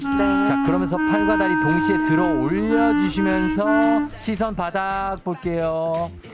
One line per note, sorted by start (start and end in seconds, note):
0.00 0.92 C#4
0.92 2.65 D#4
2.65 3.12 D4
3.12 3.59 D#4
3.61 4.08 D4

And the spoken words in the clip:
네. 자, 그러면서 팔과 다리 동시에 들어 올려주시면서 시선 바닥 볼게요.